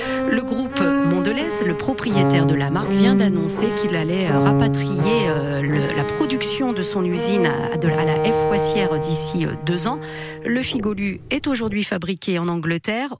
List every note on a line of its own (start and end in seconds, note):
0.00 0.70 C4
0.70 1.40 C#4
1.40 2.11 G#3
2.11 2.83 C#3
2.85 3.56 G3
3.60 4.28 G#3
4.28 5.00 C#3
5.00 5.71 D#3
5.73 7.15 G#3
7.15 7.86 A#3
7.86 10.71 D#3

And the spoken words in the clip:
Le groupe Mondelez, le propriétaire de la marque, vient d'annoncer qu'il allait euh, rapatrier euh, la production de son usine à, la. Foissière d'ici deux ans. Le figolu est aujourd'hui fabriqué en Angleterre.